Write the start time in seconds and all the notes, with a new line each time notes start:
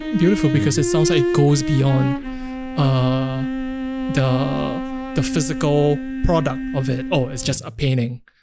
0.00 D#4
0.74 F4
1.50 D#4
1.84 C#4
2.22 C4